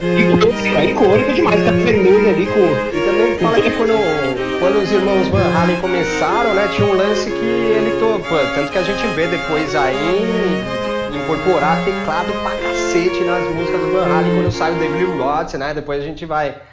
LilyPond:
<<
  \new Staff \with { instrumentName = "violin" } { \time 4/4 \tempo 4 = 124 c''4 dis''4 c''4 cis''4 | ais'4 c''4 cis''4 dis''4 | f''4 dis''2 gis''4 | fis''4 f''4 dis''4 cis''4~ |
cis''4 f''4 gis''4 f''4 | fis''8 f''8 dis''2 f''4~ | f''4 dis''4 f''4 cis''4 | c''2 ais'2 | }
  \new Staff \with { instrumentName = "violin" } { \time 4/4 gis'4 ais'4 gis'2 | ais'4 gis'4 ais'4 gis'4~ | gis'4 g'4 gis'8 ais'8 c''4 | ais'4 gis'8 cis''4 c''8 gis'4~ |
gis'4 cis''4 dis''4 cis''4~ | cis''2 c''4 cis''4~ | cis''4 c''2 ais'4~ | ais'4 a'4 f'2 | }
  \new Staff \with { instrumentName = "viola" } { \time 4/4 f'4 dis'2 f'4 | dis'2 f'4 dis'4 | cis'4 dis'8 cis'8 c'4 f'8 dis'8 | cis'8 dis'8 f'16 fis'16 gis'4 fis'8 f'4~ |
f'4 gis'2. | fis'8 gis'8 ais'4 gis'2~ | gis'2 f'2 | fis'4 f'8 dis'8 cis'2 | }
  \new Staff \with { instrumentName = "cello" } { \time 4/4 f4 g4 gis4 f4 | g4 gis4 ais4 c'4 | cis'4 c'8 ais8 gis8 g8 f4 | ais8 c'8 cis'4 gis4 cis4~ |
cis4 cis'4 c'4 cis'8 c'8 | ais8 gis8 fis4 gis4 cis8 dis8 | f8 g8 gis4 a4 ais4 | dis4 f4 ais2 | }
>>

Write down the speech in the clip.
Icônica, e, icônica demais, tá vermelha ali com. E também com fala que quando, quando os irmãos Van Halen começaram, né, tinha um lance que ele. To... Tanto que a gente vê depois aí incorporar teclado pra cacete nas músicas do Van Halen quando sai o David Roth, né? Depois a gente vai.